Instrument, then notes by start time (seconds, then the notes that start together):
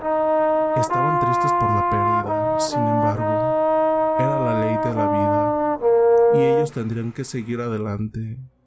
trombone
0.00 D#4
0.89 F4
2.27 D#4
2.70 D4
3.15 D#4
4.93 D4
5.79 A#3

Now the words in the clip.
Estaban tristes por la pérdida, sin embargo, era la ley de la vida, y ellos tendrían que seguir adelante,